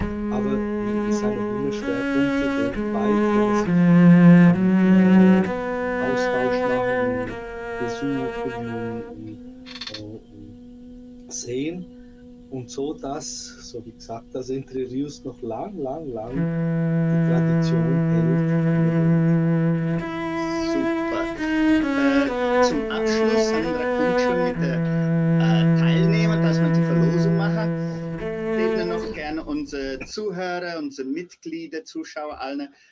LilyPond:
\new Staff \with { instrumentName = "cello" } { \time 4/4 \tempo 4 = 66 gis2 cis'4 gis4 | f4 fis4 b2 | ais2 b2~ | b1~ |
b2 e2~ | e2 e'4. dis'8 | cis'8 b8 a4 b4 e4~ | e2. a4 | }